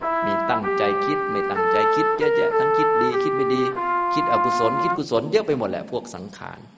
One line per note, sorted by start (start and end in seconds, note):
0.02 0.62 E4
0.62 1.55 G4
1.55 2.17 A4
2.20 2.51 A#4
2.51 3.12 A4
3.12 3.74 G4
3.75 4.98 F4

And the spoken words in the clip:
มีตั้งใจคิดไม่ตั้งใจคิด เยอะแยะทั้งคิดดีคิดไม่ดีคิดอกุศล คิดกุศลเยอะไปหมดแหละพวกสังขาร